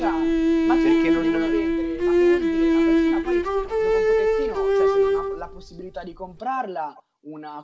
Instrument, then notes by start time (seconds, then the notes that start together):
viola
0.00 E4
1.99 F4
2.40 E4
3.25 F4
3.44 G4
3.69 A4
4.53 G4